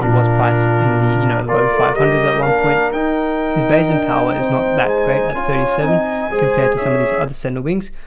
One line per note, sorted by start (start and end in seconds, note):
0.00 1.47 A#2
0.00 1.47 D4
0.00 1.44 F4
0.00 1.47 A#4
1.44 1.71 A#3
1.44 1.96 F4
1.44 4.35 A#4
1.44 1.94 D5
1.71 1.93 A3
1.93 2.42 G3
1.93 2.44 G4
1.93 2.42 D#5
2.42 2.91 A#3
2.42 2.92 D4
2.42 2.90 F5
2.91 3.87 D#4
2.91 5.34 D#4
2.91 4.85 G5
3.87 4.36 D4
4.38 4.82 C4
4.38 5.34 C5
4.82 5.31 G#3
4.82 6.77 G#5
5.33 5.81 C#4
5.33 5.81 F4
5.33 5.82 C#5
5.81 6.29 C4
5.81 6.30 D#4
5.81 6.30 D#5
6.30 6.79 G#3
6.30 7.27 G#4
6.30 6.76 C5
6.76 7.28 C#4
6.76 7.24 C#5
6.76 7.25 E5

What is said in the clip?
he was priced in the you know low 500s at one point. His base and power is not that great at 37 compared to some of these other center wings,